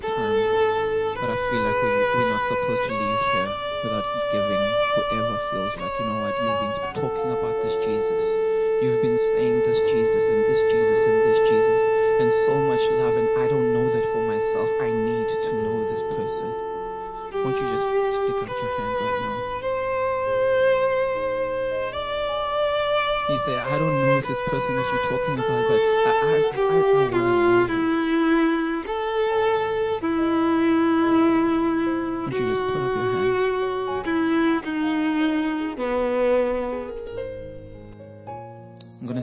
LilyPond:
\new Staff \with { instrumentName = "violin" } { \time 4/4 \tempo 4 = 52 a'4 b'4. cis''8 d''4~ | d''4 cis''4 a'2~ | a'1~ | a'2. g'4 |
b'4 c''2 d''4~ | d''8 c''8 b'4 a'4 g'8 f'8 | e'4 a'4 e'2 | fis'4. e'8 dis'4 b4 | }